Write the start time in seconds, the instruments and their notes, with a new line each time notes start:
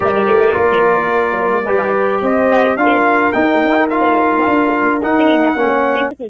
0.00 tuba G3, trombone G4, horn A#4, trumpet D5
0.27 tuba A3
0.53 tuba A#3, trombone F4
1.64 tuba G3, trombone G4, horn B4
2.21 tuba C4, horn C5, trumpet D#5
2.76 tuba D4, trombone F4, trumpet F5
2.82 horn A#4
3.32 trombone D#4, tuba D#4, trumpet G5
3.89 trombone F4, trumpet F5
4.47 tuba D4
5.02 tuba D#4, trombone D#4, trumpet F#5
5.55 tuba A#3, trombone C#4, horn C#5